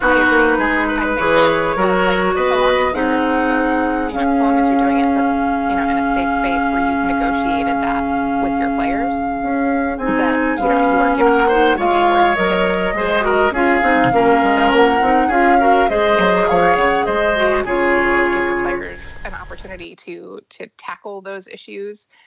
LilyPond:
<<
  \new Staff \with { instrumentName = "flute" } { \time 4/4 \tempo 4 = 102 b'2 cis''2 | dis''4 fis''2 f''4~ | f''1~ | f''1~ |
f''4 gis''4 f''4 fis''4 | f''4 dis''2 f''4~ | f''4 fis''4 f''4 dis''4 | f''8 fis''8 dis''4 cis''2 | }
  \new Staff \with { instrumentName = "oboe" } { \time 4/4 fis'4 gis'8 b'4. ais'4 | b'4 gis'2.~ | gis'1~ | gis'1~ |
gis'2. ais'8 c''8 | cis''2 c''8 ais'8 gis'4 | ais'2 gis'8 ais'8 c''4 | cis''4 c''4 gis'2 | }
  \new Staff \with { instrumentName = "clarinet" } { \time 4/4 dis'2 gis'4 fis'4~ | fis'4 dis'2 cis'4~ | cis'1~ | cis'1~ |
cis'4 dis'4 cis'4. dis'8 | f'4 ais'4 gis'8 fis'8 f'8 dis'8 | cis'4. dis'8 f'8 fis'8 gis'4~ | gis'4. fis'8 f'2 | }
  \new Staff \with { instrumentName = "bassoon" } { \time 4/4 b8 ais8 gis4 e4 fis4 | b4 c'2 cis'4~ | cis'4 cis2.~ | cis1 |
cis'4 c'4 b4 ais4 | gis4 fis4 gis4 cis'8 c'8 | ais8 gis8 ais8 c'8 cis'4 gis8 fis8 | f8 cis8 gis4 cis2 | }
>>